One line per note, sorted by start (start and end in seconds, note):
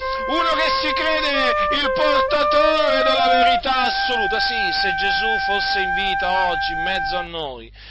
0.00 1.32 C5
1.32 1.77 D5
1.83 2.27 C5
2.27 2.73 D5
2.73 3.15 D#5
3.15 3.60 F5
3.64 7.27 G5